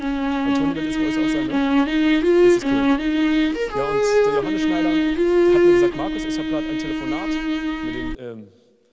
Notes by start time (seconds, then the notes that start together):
0.00 C#4
0.75 D#4
1.50 C#4
1.86 D#4
2.22 F4
2.62 C#4
2.98 D#4
3.54 A#4
3.69 G#4
4.42 D#4
5.16 F4
5.93 D#4